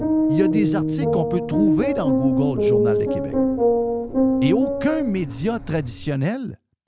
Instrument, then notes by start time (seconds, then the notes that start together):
tuba
0.00 D#4
0.50 D#3
1.01 A#3
1.51 D#4
1.80 C#4
2.03 C4
2.56 G#3
3.06 C#4
3.33 C4
3.57 A#3
4.14 C4
4.59 C#4